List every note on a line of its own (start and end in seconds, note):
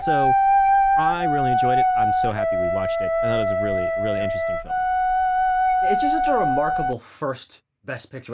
0.00 1.15 G5
1.16 2.32 F#5
2.34 4.63 E5
4.63 6.93 F#5